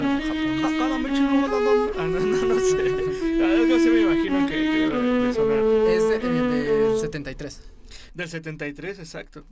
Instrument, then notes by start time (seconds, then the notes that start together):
viola
0.00 C#4
0.18 D#4
1.07 C#4
1.46 G#4
1.94 F#4
3.20 E4
4.27 C#4
4.49 D#4
4.91 B3
5.34 A3
6.21 B3
6.66 A3